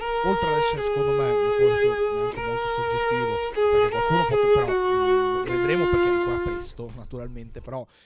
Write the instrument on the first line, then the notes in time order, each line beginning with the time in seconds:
violin
0.00 A#4
0.77 G#4
2.35 A#4
3.55 G#4
3.92 A#4
4.31 G#4
4.68 F#4
5.48 F4